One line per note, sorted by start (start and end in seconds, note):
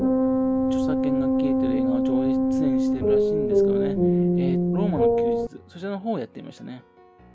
0.00 3.00 C4
3.00 3.50 G#3
3.50 3.96 G3
3.96 4.96 F3
4.96 5.46 A#3